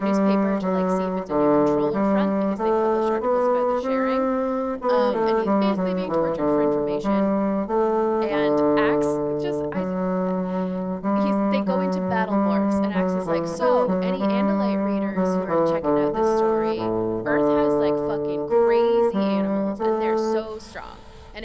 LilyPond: \new Staff \with { instrumentName = "bassoon" } { \time 4/4 \tempo 4 = 94 g4 fis4 d4 g4 | a4 b4 c'4. b8 | a8 g8 fis8 e8 d4 g4 | a4 d2~ d16 fis8.~ |
fis4~ fis16 g4 fis4 g8.~ | g16 fis8 e8 b8 fis8 g4. fis16~ | fis16 e8 d8 a4 a,8. d4~ | d4 ais4 g4 a4 | }